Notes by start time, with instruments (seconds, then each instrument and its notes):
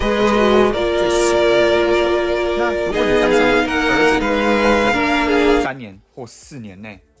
0.00 cello G#3, viola G#4, violin B4 D#5
0.36 viola F#4
0.71 cello A#3, viola F4, violin A#4 D5
2.90 cello B3, viola D#4, violin G#4 D#5
3.30 violin F5
3.65 cello A#3, violin A#4 F#5
4.20 cello G#3, violin B4 F5
4.93 cello A#3, viola D4, violin A#4
5.27 violin G#4